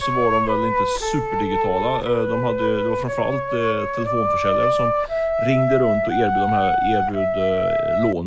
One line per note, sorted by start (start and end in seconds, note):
0.00 0.47 C#5
0.47 0.98 B4
1.00 2.02 A4
2.04 3.06 B4
3.06 4.04 C#5
4.04 5.06 D5
5.08 6.08 E5
6.08 7.10 F#5
7.13 8.13 E5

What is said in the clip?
så var de väl inte superdigitala. Eh, de hade, det var framförallt eh, telefonförsäljare som ringde runt och erbjöd, de här, erbjöd eh, lån.